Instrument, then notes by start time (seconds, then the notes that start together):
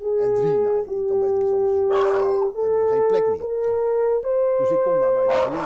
horn
0.00 G#4
0.87 G4
2.54 A4
3.40 A#4
4.23 C5